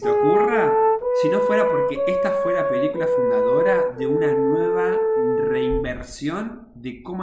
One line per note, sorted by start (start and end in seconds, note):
0.01 0.50 G#4
0.50 0.99 A4
1.01 1.94 B4
1.94 2.93 C#5
2.94 3.92 B4
3.96 5.88 A4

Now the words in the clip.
te ocurra? Si no fuera porque esta fue la película fundadora de una nueva reinversión de cómo